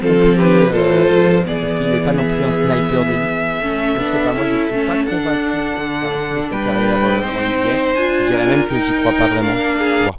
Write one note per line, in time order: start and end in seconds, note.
0.00 0.72 F3
0.00 0.70 C4
0.00 0.35 F4
0.00 0.37 A4
0.35 0.71 G4
0.35 0.73 B4
0.70 1.09 E3
0.70 1.42 F4
0.70 1.43 A4
0.70 1.45 C5
1.09 1.45 F3
1.45 3.59 E3
1.45 3.61 B3
1.45 3.63 G#4
1.45 2.16 D5
2.16 5.05 E5
3.59 3.95 A3
3.59 3.98 C#4
3.59 6.52 A4
3.98 4.33 B3
3.98 4.34 D4
4.33 4.69 C#4
4.33 4.72 E4
4.70 5.06 A3
4.70 5.09 C#4
5.05 5.77 D4
5.05 7.25 D4
5.05 6.50 F#5
5.77 6.49 D3
6.51 7.22 G3
6.51 7.21 B4
6.51 7.94 G5
7.21 7.94 C4
7.21 7.97 D#4
7.21 8.30 C5
7.94 8.67 D4
7.94 8.69 F4
7.94 8.66 G#5
8.32 9.77 A#4
8.68 9.41 D#4
8.68 9.42 D#4
8.68 9.40 G5
9.40 10.09 A#3
9.40 10.09 D4
9.40 10.09 F5
9.78 10.09 G#4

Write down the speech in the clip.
compliqué euh, parce qu'il n'est pas non plus un sniper d'élite. Donc, je sais pas, moi, je suis pas convaincu par la suite de sa carrière euh, en NBA. Je dirais même que j'y crois pas vraiment, voire